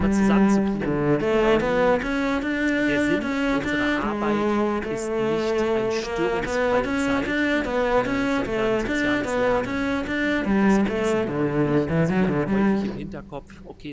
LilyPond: \new Staff \with { instrumentName = "cello" } { \time 4/4 \tempo 4 = 149 g2 d4 a4 | b4 cis'4 d'2 | cis'4 d'4 gis2 | a2. ais4 |
b4 cis'4 d'4 b4 | cis'4 a4 d'4 b4 | cis'4 d'4 g4 a4 | d4. e8 fis8 d8 g4 | }